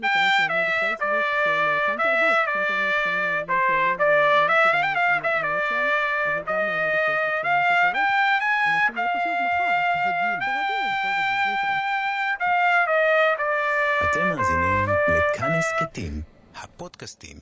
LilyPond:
\new Staff \with { instrumentName = "trumpet" } { \time 4/4 \tempo 4 = 121 g''4 e''4 d''2 | e''4 d''2 c''4 | d''4 e''8 f''16 g''16 f''8 e''8 d''4~ | d''4 dis''2 f''4 |
g''4 gis''4 f''2~ | f''4 g''2.~ | g''4 f''4 dis''4 d''4~ | d''4 c''4 d''4 e''4 | }